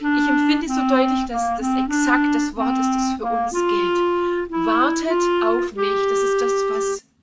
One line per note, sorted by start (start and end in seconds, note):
0.00 0.64 D4
0.65 1.29 C4
1.29 1.59 A#3
1.59 1.87 C4
1.87 2.51 D4
2.56 3.19 C4
3.20 3.52 A#3
3.52 4.47 F4
4.49 5.06 E4
5.06 5.70 F4
5.75 6.99 G4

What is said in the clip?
ich empfinde so deutlich, dass das exakt das Wort ist, das für uns gilt. Wartet auf mich. Das ist das, was